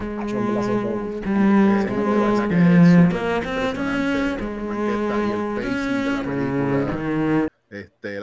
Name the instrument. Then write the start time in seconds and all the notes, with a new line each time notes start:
cello
0.00 G#3
1.25 G3
1.88 G#3
2.50 F3
3.11 A#3
3.44 C4
3.75 C#4
4.39 G#3
5.62 C#4
6.24 C#3
6.91 D#3